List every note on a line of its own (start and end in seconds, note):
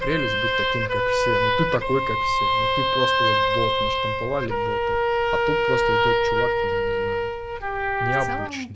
0.00 0.89 C5
0.89 1.78 B4
1.80 4.49 C5
4.49 7.60 A#4
7.60 8.49 G4